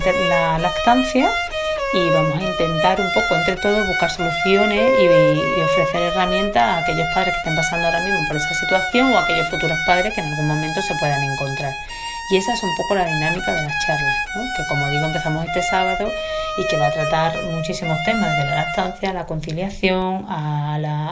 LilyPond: \new Staff \with { instrumentName = "violin" } { \time 4/4 \tempo 4 = 101 cis''4 dis''4 f''8 dis''8 cis''4 | dis''4 f''4 fis''4 f''4 | c''4 cis''4 dis''4 f''4~ | f''8 fis''8 gis''4 fis''4 f''4 |
fis''4 gis''2. | ais''2 gis''8 fis''8 gis''4 | fis''2 f''4 dis''4~ | dis''2 f''2 | }